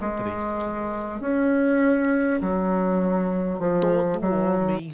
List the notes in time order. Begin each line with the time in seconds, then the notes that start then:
0.00 G#3
1.20 C#4
2.41 F#3
3.59 F3
4.21 F#3